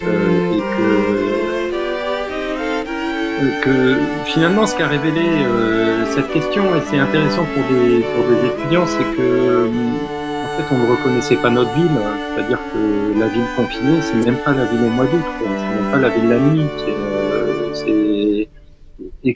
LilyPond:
<<
  \new Staff \with { instrumentName = "violin" } { \time 4/4 \tempo 4 = 105 c''2. d''4 | dis''8 f''8 g''2 fis''4~ | fis''4 e''2 d''4 | e''2 d''4 e''4 |
cis''4 fis''2.~ | fis''2. g''4~ | g''4 fis''2 e''4~ | e''4 d''2. | }
  \new Staff \with { instrumentName = "violin" } { \time 4/4 a'4 ais'4 c''4 g'4~ | g'8 a'8 ais'8 a'2~ a'8 | b'2 a'8 g'8 fis'4 | b'4 a'2 b'4 |
a'1~ | a'2. b'4 | a'2 b'2 | a'8 g'8 fis'2. | }
  \new Staff \with { instrumentName = "viola" } { \time 4/4 f'4 g'4 f'4. g'8 | dis'4 e'4 d'2~ | d'2 cis'4 d'4~ | d'4 cis'4 fis'4 e'4~ |
e'4 d'2.~ | d'1 | e'4 d'2. | cis'4 a2. | }
  \new Staff \with { instrumentName = "cello" } { \time 4/4 f4 g4 a4 b4 | c'4 cis'4 d'4. cis'8 | b8 a8 g4 a4 b8 a8 | g4 a4 d4 gis4 |
a4 d2.~ | d4 d'4 cis'4 b4 | cis'4 d'4 b4 g4 | a4 d2. | }
>>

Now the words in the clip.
euh, et que euh, que finalement, ce qu'a révélé euh, cette question, et c'est intéressant pour des, pour des étudiants, c'est que en fait, on ne reconnaissait pas notre ville, c'est-à-dire que la ville confinée, c'est même pas la ville au mois d'août, quoi. C'est même pas la ville la nuit. C'est, et